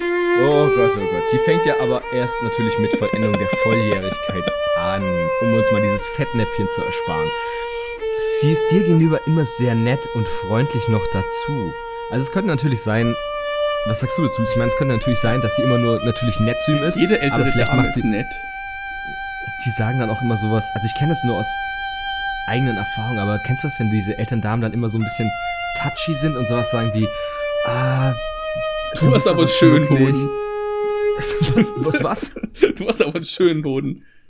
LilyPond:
\new Staff \with { instrumentName = "violin" } { \time 4/4 \tempo 4 = 60 f'8 g'8 a'4 ais'4 c''4 | d''4 c''4 ais'2 | a'4 ais'2.~ | ais'4 d''4 c''4 d''4 |
dis''4 f''4 g''2~ | g''1~ | g''4 f''4 dis''4 d''4 | dis''4 c''4 gis'2 | }